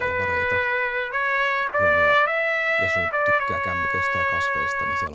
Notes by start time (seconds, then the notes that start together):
0.00 B4
1.12 C#5
1.73 D5
2.26 E5
3.12 D5
3.39 C#5